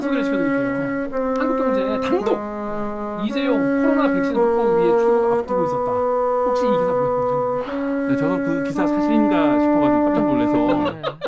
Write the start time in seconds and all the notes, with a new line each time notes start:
0.00 C#4
1.11 C4
2.20 G#3
3.28 C#4
4.33 A#3
5.46 B3
7.65 C#4
8.74 D4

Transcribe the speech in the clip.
소개를 시켜드릴게요. 네. 한국경제 단독 네. 이재용 코로나 백신 확보 위해 출국 앞두고 있었다. 혹시 이 기사 보- 보셨나요? 네, 저도 그 기사 사실인가 싶어가지고 깜짝 놀라서 네.